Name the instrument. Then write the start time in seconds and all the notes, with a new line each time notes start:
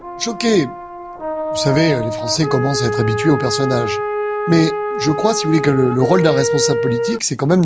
trombone
0.00 F4
1.19 D#4
2.41 G#4
5.98 A#4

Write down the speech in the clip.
Choqué. Vous savez, les Français commencent à être habitués aux personnages. Mais je crois, si vous voulez, que le, rôle d'un responsable politique, c'est quand même